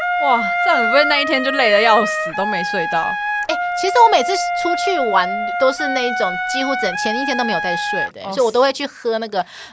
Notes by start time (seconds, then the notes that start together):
0.00 F5
1.15 D#5
2.31 G#5
3.48 F5
5.77 F#5
6.92 G#5